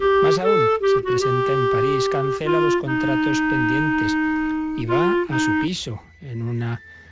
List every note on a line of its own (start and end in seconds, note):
0.00 0.40 G4
0.41 0.80 A4
0.80 1.00 G4
1.02 1.20 F#4
1.20 2.41 G4
2.43 2.83 F4
2.83 4.85 D#4
4.85 5.26 F4
5.27 5.68 D#4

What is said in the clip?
Más aún, se presenta en París, cancela los contratos pendientes y va a su piso en una